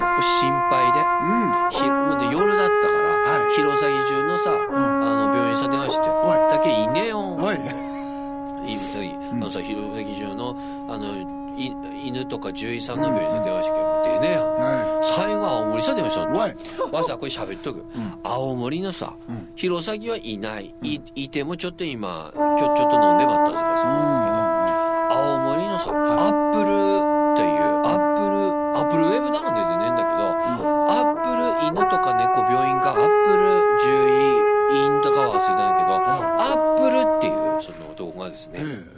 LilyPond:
\new Staff \with { instrumentName = "trombone" } { \time 4/4 \tempo 4 = 51 f'4. cis'8 gis'2 | cis'4 dis'4 cis'2~ | cis'2. dis'4~ | dis'2 e'2~ |
e'2. d'4 | e'2 d'2~ | d'4 e'4 d'8 e'8 fis'4 | gis'2 fis'8. e'16 dis'4 | }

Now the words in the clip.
う心配で,、うん。ひもうで夜だったから、はい。弘前中のさ、うん。あの病院さ電話しておい「だけいねえよ」あのさ弘前中のあのい犬とか獣医さんの病院さ電話してきゃもう出ねえやん、はい最後青森さ電話したのわざこれ喋っとく、青森のさ、弘前はいない、いいてもちょっと今きょちょっと飲んでまったずかさ、うんうんだけど青森のさ、はいアップルっていうアップル、アップルウェブダウンで出ねえんだけど、アップル犬とか猫病院がアップル獣医院とかは忘れたんだけど、はいはい。アップルっていうその男がですね、え